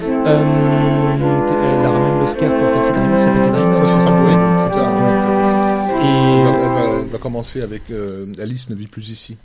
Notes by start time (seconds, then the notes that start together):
0.00 A3 C4 E4 A4
1.17 G#3 D4 F4 B4
2.34 A3 C4 E4 C5
2.95 G3
3.51 F3 A4 D5
4.69 G3 B3 G4
5.87 C3 E4 C5